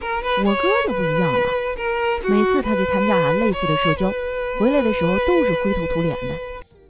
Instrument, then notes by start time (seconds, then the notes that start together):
violin
0.01 A#4
0.22 B4
0.45 C#5
0.87 B4
1.76 A#4
2.23 F#4
2.63 B4
3.52 C#5
3.97 B4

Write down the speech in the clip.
我哥就不一样了，每次他去参加啊类似的社交，回来的时候都是灰头土脸的。